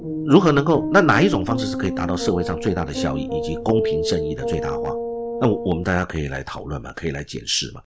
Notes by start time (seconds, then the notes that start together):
0.00 D#3
0.74 D#4
1.09 D4
1.47 C4
2.18 A#3
2.94 C4
3.29 A#3
3.66 A3
4.40 A#3